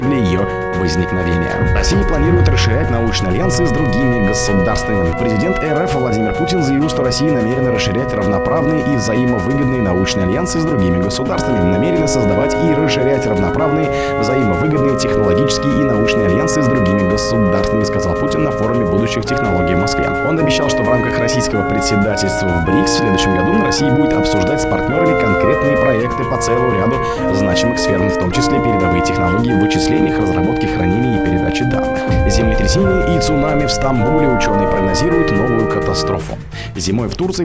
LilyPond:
<<
  \new Staff \with { instrumentName = "trumpet" } { \time 4/4 \tempo 4 = 53 cis''2. dis''4~ | dis''8 e''8 fis''4 dis''2~ | dis''2 fis''2 | f''4 dis''2.~ |
dis''4 f''4 dis''4 f''8 fis''8 | gis''4 fis''4 f''8 dis''8 cis''4 | dis''4 f''4 g''2~ | g''4 f''4. dis''4. | }
  \new Staff \with { instrumentName = "horn" } { \time 4/4 ais'2. b'4~ | b'4 cis''4 b'2~ | b'2 gis'2~ | gis'1~ |
gis'1 | ais'2 c''4 ais'4~ | ais'8 a'8 ais'2. | c''2 ais'2 | }
  \new Staff \with { instrumentName = "trombone" } { \time 4/4 fis'1~ | fis'1~ | fis'2 dis'2 | cis'4 c'2.~ |
c'4 cis'4 dis'4 cis'8 dis'8 | f'4 dis'4 c'4 f'4 | dis'4 f'4 dis'2~ | dis'2 d'4 g'4 | }
  \new Staff \with { instrumentName = "tuba" } { \time 4/4 fis2 fis,4 b,4 | b4 ais4 b2~ | b2 c'2 | cis'4 gis2.~ |
gis4 cis'4 c'4 cis'4 | d'4 dis'4 a4 ais4 | c'4 d'4 dis'4. d'8 | c'8 ais8 gis4 ais4 dis4 | }
>>